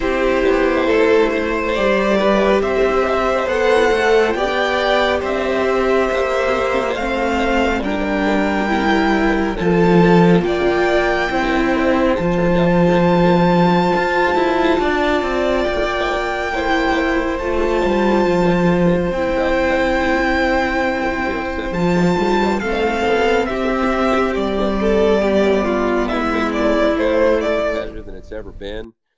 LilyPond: <<
  \new Staff \with { instrumentName = "violin" } { \time 4/4 \tempo 4 = 69 c''2 d''4 e''4 | fis''4 g''4 e''2 | f''4 g''2 a''4 | g''2 a''2~ |
a''2 g''2 | a''2 g''2~ | g''4 a''4 f''4 e''4 | d''2 e''8 d''8 c''8 d''8 | }
  \new Staff \with { instrumentName = "violin" } { \time 4/4 g'4 a'8 c''4 b'8 c''4~ | c''4 d''4 c''2~ | c''4 ais'2 a'4 | d''4 c''2.~ |
c''4 d''2 c''4~ | c''1~ | c''2 a'4 g'4~ | g'8 a'8 g'8 f'8 e'2 | }
  \new Staff \with { instrumentName = "viola" } { \time 4/4 e'2 g'2 | a'4 g'2. | c'4 d'4 e'4 f'4~ | f'4 e'4 f'2~ |
f'2. e'4 | f'2 e'2~ | e'4 f'4 c'2~ | c'4 b2 a4 | }
  \new Staff \with { instrumentName = "cello" } { \time 4/4 c'8 b8 a4 g4 c'4 | b8 a8 b4 c'4 ais4 | a4 g2 f4 | ais4 c'4 f2 |
f'8 e'8 d'8 c'8 ais2 | a8 g8 f4 c'2~ | c'4 f8 g8 a8 b8 c'4 | g2 gis4 a4 | }
>>